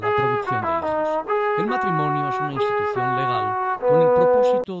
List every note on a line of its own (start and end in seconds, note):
0.02 0.44 G#4
0.46 0.63 F#4
0.63 0.82 E4
0.82 1.25 D#4
1.28 1.68 G#4
1.68 2.52 F#4
2.56 2.95 G#4
2.95 3.79 F#4
3.80 4.64 B3